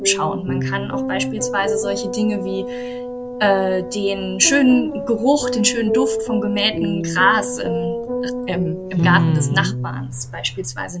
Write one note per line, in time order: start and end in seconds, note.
0.00 0.45 G3
0.46 0.90 C3
0.90 1.35 C4
1.37 1.60 B3
1.63 1.81 A3
1.81 4.43 B3
4.44 4.66 E4
4.67 4.88 D#4
4.88 5.33 C#4
5.40 5.85 B3
5.86 6.26 A3
6.26 6.71 B3
6.73 7.17 E3
7.17 7.62 B3
7.63 8.07 A#3
8.07 8.52 B3
8.52 8.98 F#3
9.01 9.92 B2